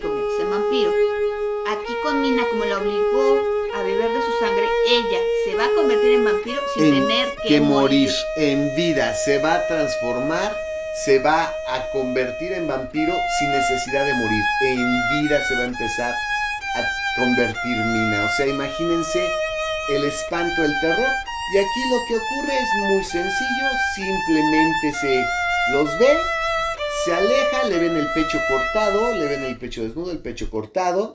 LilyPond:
\new Staff \with { instrumentName = "violin" } { \time 4/4 \tempo 4 = 65 gis'2 ais'4 gis'4 | ais'2 gis'4 cis''4 | dis''1~ | dis''2 f''4 gis''4 |
f''8 fis''8 gis''4 g''4 f''4 | dis''2 g''4 ais''4 | a''4 g''4 a''4 f''4 | e''4 d''4 e''2 | }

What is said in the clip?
conviertes en vampiro. Aquí con Mina, como la obligó a beber de su sangre, ella se va a convertir en vampiro sin en tener que, morir en vida. Se va a transformar, se va a convertir en vampiro sin necesidad de morir. En vida se va a empezar a convertir Mina. O sea, imagínense el espanto, el terror. Y aquí lo que ocurre es muy sencillo, simplemente se los ve, se aleja, le ven el pecho cortado, le ven el pecho desnudo, el pecho cortado.